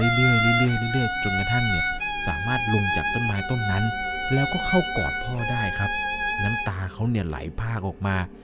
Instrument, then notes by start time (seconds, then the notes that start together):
violin
0.00 F5
0.68 F#5
2.00 G#5
3.35 F#5
5.38 G#5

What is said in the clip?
เรื่อยๆเรื่อยๆเรื่อยๆจนกระทั่งเนี่ยสามารถลงจากต้นไม้ต้นนั้นแล้วก็เข้ากอดพ่อได้ครับน้ำตาเขาเนี่ยไหลพากออกมา